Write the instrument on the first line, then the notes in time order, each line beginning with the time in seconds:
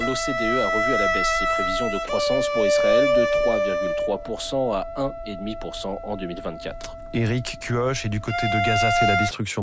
violin
0.00 E5
2.07 D5
4.13 E5
8.27 F5